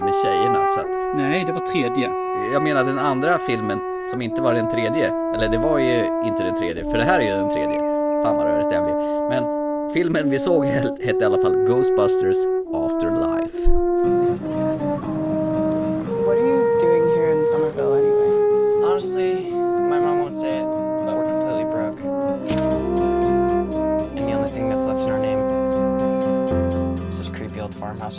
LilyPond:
\new Staff \with { instrumentName = "horn" } { \time 4/4 \tempo 4 = 71 g'4 fis'2.~ | fis'4 e'2. | d'1 | cis'4 fis'2 e'4 |
f'4 dis'8 d'16 dis'4~ dis'16 ais'4~ | ais'4 gis'4. fis'8 f'4 | dis'2 cis'8 dis'8 f'4 | dis'8 cis'8 c'2. | }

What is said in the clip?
med tjejerna. Så att Nej, det var tredje. Jag menar den andra filmen som inte var den tredje. Eller det var ju inte den tredje, för det här är ju den tredje. Fan vad rörigt det här blev. Men filmen vi såg he- hette i alla fall Ghostbusters Afterlife. What are you doing here in Somerville anyway? Honestly, my mom won't say it, but we're completely broke. And the only thing that's left in our name is this creepy old farmhouse